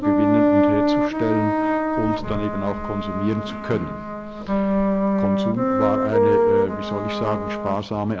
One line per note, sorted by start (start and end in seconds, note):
0.00 1.11 D4
1.11 2.22 D#4
2.22 4.44 G#3
4.46 5.55 G3
5.55 6.11 C4
6.11 6.66 A#3
6.66 7.75 G#3